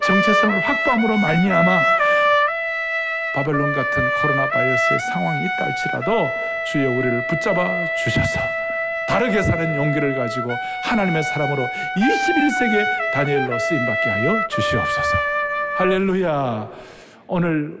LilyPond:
\new Staff \with { instrumentName = "trumpet" } { \time 4/4 \tempo 4 = 120 d''4 e''4 fis''4 e''4 | d''4 e''2 d''4~ | d''4 e''4 fis''2 | e''1~ |
e''1~ | e''4 fis''2. | g''4 fis''4 e''8 fis''16 g''16 e''4~ | e''4 d''2. | }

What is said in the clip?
정체성을 확보함으로 말미암아 바벨론 같은 코로나 바이러스의 상황이 있다 할지라도 주여 우리를 붙잡아 주셔서 다르게 사는 용기를 가지고 하나님의 사람으로 21세기의 다니엘로 쓰임받게 하여 주시옵소서. 할렐루야. 오늘